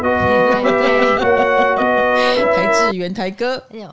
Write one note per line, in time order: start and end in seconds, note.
0.00 1.17 B3
0.00 0.61 F#4
0.00 1.20 B4
0.00 0.61 D#5
0.63 1.20 G4
0.63 1.21 E5
1.20 1.80 A#3
1.20 2.37 F#4
1.20 1.78 C#5
1.20 1.77 F#5
1.77 2.38 B3
1.77 2.65 B4
1.77 2.35 D#5
2.36 2.92 C#4
2.36 2.92 E4
2.36 2.92 E5
2.65 2.92 A#4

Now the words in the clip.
对对，台志远台哥，